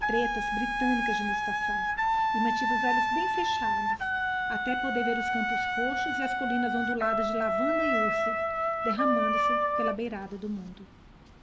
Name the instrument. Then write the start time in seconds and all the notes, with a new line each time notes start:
trumpet
0.00 G#5
1.96 A5
3.99 F#5
7.00 E5
8.98 D5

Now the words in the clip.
pretas britânicas de Mustafá e mantive os olhos bem fechados, até poder ver os campos roxos e as colinas onduladas de lavanda e urse, derramando-se pela beirada do mundo.